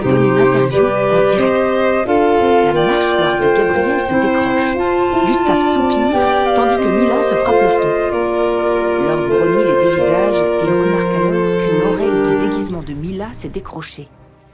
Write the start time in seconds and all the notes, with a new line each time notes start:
0.00 C3 D#4 G4 C5
0.70 G3 G4 B4 D5
1.36 C4 C5 D#5
2.04 D4 F4 A4 F5
2.40 C4
2.70 A#3 D5 G5
3.38 A3 C5
3.73 A#3
4.08 C4 E4
4.74 F4 A5
5.12 E4
5.44 D4 D5
5.77 C4
6.12 B3 G4 G5
6.46 F5
6.77 C4 C5 D#5
7.11 A#3
7.44 A3 F4 F5
7.78 D#5
8.11 A#3 A#4 D5
9.26 A3 C5
9.33 C5
9.97 A#3 D5
10.31 A#4
10.65 F3 C5
11.31 A4
11.67 D#4
11.96 G3 G4 A#4
12.02 D4